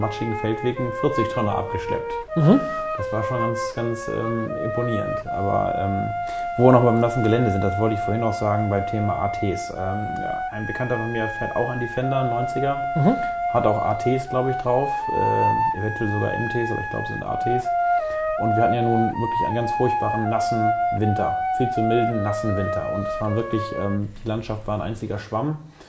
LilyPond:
\new Staff \with { instrumentName = "flute" } { \time 4/4 \tempo 4 = 80 gis'4 c''4 ais'4 dis''4 | c''4 cis''4 dis''4 f''4~ | f''1~ | f''4 fis''4 gis''2 |
f''2. fis''8 gis''8 | a''4 gis''2 fis''8 f''8 | dis''8 f''8 fis''8 ais''8 gis''4 f''4 | fis''4 f''8 dis''4. cis''4 | }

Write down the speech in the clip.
matschigen Feldweg einen 40 Tonner abgeschleppt. Mhm. Das war schon ganz, ganz ähm, imponierend. Aber ähm, wo wir noch beim nassen Gelände sind, das wollte ich vorhin auch sagen beim Thema ATs. Ähm, ja, ein Bekannter von mir fährt auch an die Fender 90er. Hat auch ATs, glaube ich, drauf, äh, eventuell sogar MTs, aber ich glaube, es sind ATs. Und wir hatten ja nun wirklich einen ganz furchtbaren, nassen Winter. Viel zu milden, nassen Winter. Und es war wirklich, ähm, die Landschaft war ein einziger Schwamm.